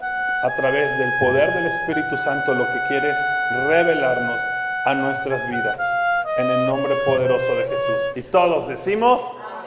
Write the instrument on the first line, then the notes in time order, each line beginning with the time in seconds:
clarinet
0.00 F#5
0.47 G#5
1.91 F#5
5.28 G#5
5.51 F#5
5.77 F5
6.24 D#5
6.72 C#5
7.22 C5
7.67 C#5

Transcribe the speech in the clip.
a través del poder del Espíritu Santo lo que quieres revelarnos a nuestras vidas. En el nombre poderoso de Jesús. Y todos decimos,